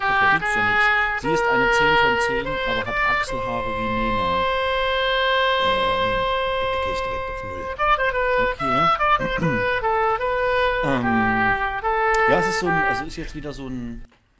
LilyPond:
\new Staff \with { instrumentName = "oboe" } { \time 4/4 \tempo 4 = 147 g'4 gis'2 ais'4~ | ais'2 c''4 d''4 | c''1~ | c''1~ |
c''2. d''8 c''8 | b'4 e''4 d''8 c''8 b'4 | a'4 b'2 g'4~ | g'4 a'2 g'4 | }